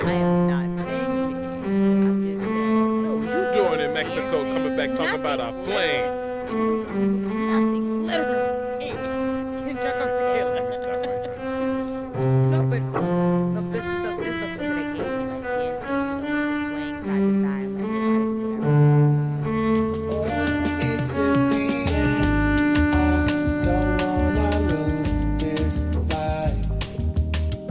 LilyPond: \new Staff \with { instrumentName = "double bass" } { \time 4/4 \tempo 4 = 74 f4 c'4 g4 a4 | b4 c'2 b4 | a8 g8 a4 b4 c'4 | b2 c'4 c4 |
f4 f'8 e'8 d'8 c'8 b8 cis'8 | d'4 g4 a4 d4 | a4 d'4 cis'4 d'4~ | d'1 | }